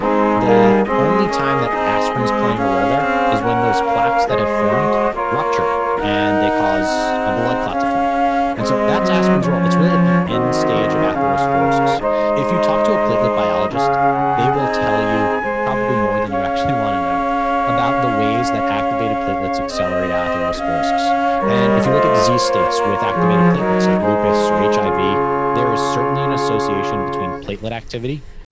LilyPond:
<<
  \new Staff \with { instrumentName = "flute" } { \time 4/4 \tempo 4 = 70 gis'4 dis''2 f''4 | fis''8 f''8 dis''4 cis''4 fis''4~ | fis''4 f''4 dis''4 cis''4 | dis''4 f''4 dis''2 |
f''8 fis''8 gis''2 f''4~ | f''2. dis''4 | f''4 dis''4 cis''2 | c''4 cis''2. | }
  \new Staff \with { instrumentName = "saxophone" } { \time 4/4 dis'4 gis'2. | ais'4 c''4 ais'2 | gis'1 | fis'4 gis'8 ais'8 c''2 |
gis'2 c''4 cis''4~ | cis''2. dis''4~ | dis''8 cis''4 c''4 ais'8 gis'8 ais'8 | gis'1 | }
  \new Staff \with { instrumentName = "trombone" } { \time 4/4 c'8 ais8 c'8 cis'8 dis'8 c'8 cis'4~ | cis'4 gis'8 fis'8 f'4 dis'4~ | dis'4 cis'4 c'4 cis'4 | c'4 cis'4 dis'2 |
cis'4 dis'4 gis'2~ | gis'1~ | gis'4 ais'8 f'2 dis'8~ | dis'4 f'2. | }
  \new Staff \with { instrumentName = "cello" } { \time 4/4 gis8 g8 gis8 ais8 c'8 gis8 cis'8 c'8 | ais4 gis4 ais4 dis'4 | c'4 cis'4 gis8 fis8 f4 | dis4 cis4 gis2 |
cis4 c'4 gis4 cis'4~ | cis'2. c'4 | cis'4 g8 a8 ais4 f8 fis8 | gis4 cis2. | }
>>